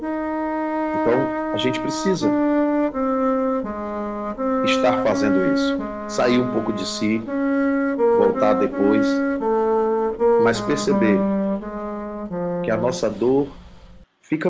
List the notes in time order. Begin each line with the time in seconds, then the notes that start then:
0.00 D#4
2.19 D4
2.92 C4
3.63 G#3
4.35 C4
5.07 C#4
5.78 G#3
7.26 C#4
7.97 A#3
8.33 C4
8.70 C#4
9.39 A3
10.18 A#3
10.52 G#3
10.87 G3
11.59 G#3
12.29 F3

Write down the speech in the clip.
Então, a gente precisa estar fazendo isso. Sair um pouco de si, voltar depois, mas perceber que a nossa dor fica